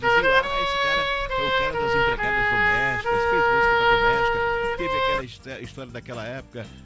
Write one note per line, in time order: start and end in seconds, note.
0.02 0.22 A#4
0.22 0.42 C5
0.42 1.29 C#5
1.29 1.73 C5
1.73 2.16 A#4
2.17 3.04 G#4
3.04 4.78 A#4
4.78 5.21 C5